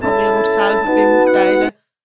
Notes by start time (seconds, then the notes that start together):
0.00 C#4 E4 A4 A5
0.84 B3 D#4 F#4
1.26 F#5